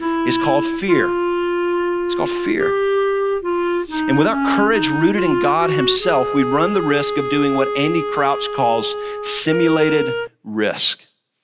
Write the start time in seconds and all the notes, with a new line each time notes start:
0.00 E4
0.86 F4
2.56 G4
3.41 F4
3.88 D#4
4.27 C#4
4.70 D#4
5.13 F4
5.55 F#4
5.99 G#4
9.45 A#4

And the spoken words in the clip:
is called fear. It's called fear. And without courage rooted in God Himself, we run the risk of doing what Andy Crouch calls simulated risk.